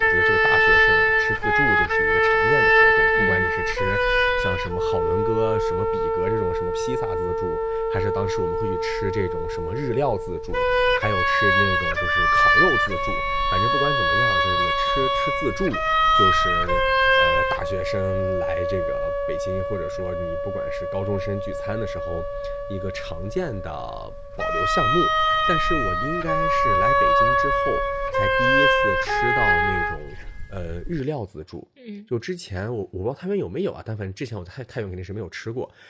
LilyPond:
\new Staff \with { instrumentName = "oboe" } { \time 4/4 \tempo 4 = 64 a'4. gis'8 a'2 | b'4 a'2.~ | a'2.~ a'16 b'8 cis''16~ | cis''8. d''4 cis''2~ cis''16~ |
cis''8. dis''4 c''4 cis''4~ cis''16~ | cis''1~ | cis''2 dis''2 | cis''2 c''4 gis'4 | }